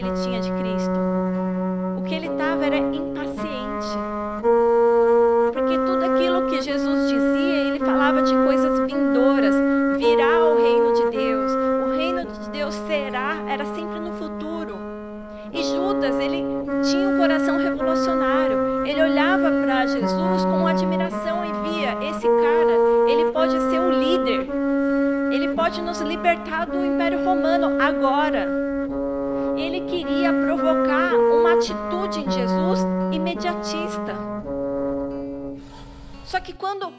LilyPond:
\new Staff \with { instrumentName = "bassoon" } { \time 4/4 \tempo 4 = 54 fis2 cis4 gis4 | ais4 c'4 cis'4 c'4 | cis'4 ais4 c'4 gis4~ | gis2 cis4 cis'4 |
c'4 cis'4 fis4 gis4 | ais4 c'4 cis'4 gis4 | cis'2 cis4 cis'8 c'8 | ais8 gis8 fis4 gis4 cis4 | }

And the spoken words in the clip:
ele tinha de Cristo. O que ele estava era impaciente. Porque tudo aquilo que Jesus dizia, ele falava de coisas vindouras, virá o reino de Deus. O reino de Deus será, era sempre no futuro. E Judas, ele tinha um coração revolucionário. Ele olhava para Jesus com admiração e via esse cara, ele pode ser o líder. Ele pode nos libertar do Império Romano agora. Ele queria provocar uma atitude em Jesus imediatista. Só que quando